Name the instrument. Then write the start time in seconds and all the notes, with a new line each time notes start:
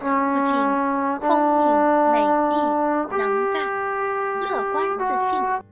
trombone
0.00 C#4
1.21 D4
3.11 G4
4.99 F#4